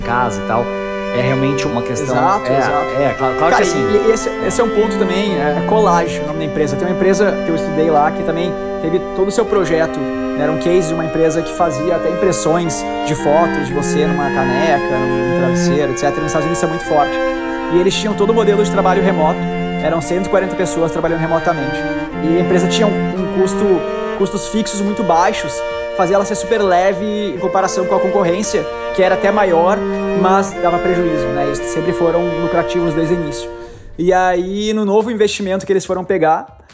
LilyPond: <<
  \new Staff \with { instrumentName = "violin" } { \time 4/4 \tempo 4 = 57 d''2 e''2~ | e''4 d''2.~ | d''4 dis''2. | f''8 g''8 gis''2 g''4~ |
g''4 f''2. | g''4 f''4 dis''4 d''4~ | d''2 c''4 d''4 | dis''4 f''8 dis''8 d''2 | }
  \new Staff \with { instrumentName = "violin" } { \time 4/4 b'2 c''4 g'4 | a'2 g'2~ | g'2. c''4 | ais'4 gis'8 ais'8 c''4 cis''4 |
c''8 ais'8 a'2 ais'4~ | ais'4 a'4 ais'2~ | ais'2 c''4 ais'4~ | ais'4 c''4 ais'2 | }
  \new Staff \with { instrumentName = "viola" } { \time 4/4 g'2. c'4~ | c'2 b2~ | b4 c'4. dis'4. | d'8 e'8 f'2. |
e'4 c'2 d'4 | dis'8 d'8 c'4 g'4 f'4~ | f'1 | g'4 f'2. | }
  \new Staff \with { instrumentName = "cello" } { \time 4/4 g2 c4 c'8 b8 | a8 g8 f4 g2~ | g4 c'4. ais8 gis4~ | gis8 g8 f8 g8 gis8 f8 ais4 |
c'4 f2 ais4 | dis4 f4 g8 a8 ais4~ | ais2 a4 ais8 a8 | g4 a4 ais2 | }
>>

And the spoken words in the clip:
casa e tal é realmente uma questão. Exato, é, exato. É, claro, claro Cara, que assim. E, esse, é. esse é um ponto também, é Collage, o nome da empresa. Tem uma empresa que eu estudei lá que também teve todo o seu projeto. Né, era um case de uma empresa que fazia até impressões de fotos de você numa caneca, num travesseiro, etc. Nos Estados Unidos isso é muito forte. E eles tinham todo o modelo de trabalho remoto. Eram 140 pessoas trabalhando remotamente. E a empresa tinha um, um custo, custos fixos muito baixos fazia ela ser super leve em comparação com a concorrência, que era até maior, mas dava prejuízo, né? E sempre foram lucrativos desde o início. E aí, no novo investimento que eles foram pegar,